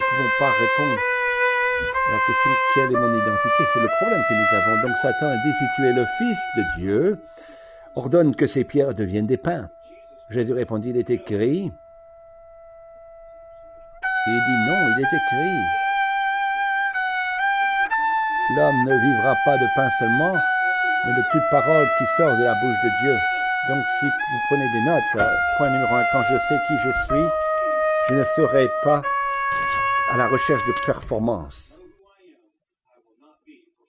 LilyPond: \new Staff \with { instrumentName = "trumpet" } { \time 4/4 \tempo 4 = 62 c''4 b'4 c''4 d''4 | e''4 fis''2 e''4~ | e''1~ | e''2~ e''8 fis''4 g''8~ |
g''4. fis''8 g''8 a''4 g''8~ | g''4 fis''4 e''4 fis''4~ | fis''4 gis''4 f''2 | dis''2 cis''2 | }